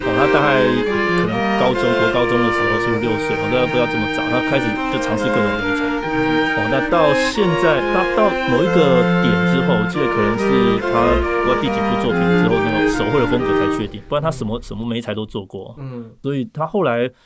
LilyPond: <<
  \new Staff \with { instrumentName = "oboe" } { \time 4/4 \tempo 4 = 139 c''2 d''4 dis''4 | f''4 d''2 g''4~ | g''1 | f''2 g''2 |
gis''4 ais''4 gis''4 g''4 | f''2. d''4 | dis''4 f''8 dis''8 d''4 dis''4 | f''4 g''4 f''4 dis''4 | }
  \new Staff \with { instrumentName = "violin" } { \time 4/4 g'4 gis'2 ais'4 | c''4 ais'2.~ | ais'2. c''4~ | c''4 ais'2. |
c''4 cis''4 c''2~ | c''2. ais'4~ | ais'4 c''4 ais'2 | gis'4 g'8 gis'8 ais'8. gis'16 g'4 | }
  \new Staff \with { instrumentName = "clarinet" } { \time 4/4 dis'2 f'4 ais4 | f'2. dis'4~ | dis'1~ | dis'4 d'4 dis'2~ |
dis'4 f'2~ f'8 e'8 | a'2. f'4 | g'4 f'2 ais4 | c'8 d'8 dis'4. d'8 dis'4 | }
  \new Staff \with { instrumentName = "cello" } { \time 4/4 c'8 ais8 gis4 g8 f8 g4 | a4 ais4 ais,4 dis4~ | dis2 dis'8 d'8 c'8 ais8 | gis4 ais4 dis4 dis'8 d'8 |
c'4 ais4 gis8 ais8 c'4 | f2. ais8 gis8 | g4 a4 ais8 gis8 g4 | f4 dis4 ais,4 dis4 | }
>>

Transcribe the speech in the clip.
哦，他大概可能高中国高中的时候十五六岁哦，大家不知道这么早，他开始就尝试各种美彩，嗯。哦，那到现在到到某一个点之后，我记得可能是他不知道第几部作品之后，那个手绘的风格才确定，不然他什么什么美彩都做过，嗯，所以他后来